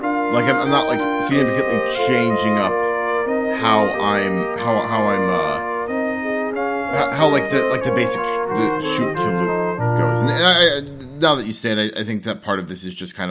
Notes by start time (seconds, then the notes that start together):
0.00 D4 F4 A#4 F5
0.65 D#4 G5
0.97 D4 F4
1.30 C4 G4 C5 D#5
1.66 A#3
1.94 A3 F4 F5
2.29 D#5
2.60 A#3 A#4 D5
3.25 C4 D#4 D#5
3.58 F4 A4
3.92 A#3 G4 A#4
4.58 F4 D5
5.87 C4 D#4 D#5
6.21 G#4
6.51 C#4 F5
6.86 A#3 C#5
7.17 G3 A#4 D#5
7.49 A3 C4 C5
7.79 A#3 C#4 C#5
8.17 F4 A#4
8.47 D#3 F#4 C5
8.80 C4 A4 C#5
8.99 G4 D#5
9.14 F3 F4 A4 C5
9.46 D#4
9.76 A#2 D4 F4 A#4